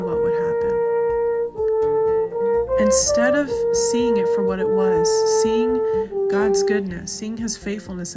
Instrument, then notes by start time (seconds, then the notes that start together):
horn
0.00 A#4
1.55 A4
2.31 A#4
2.67 C5
3.06 D5
3.47 A#4
4.57 A4
6.10 G4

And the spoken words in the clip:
what would happen. Instead of seeing it for what it was, seeing God's goodness, seeing His faithfulness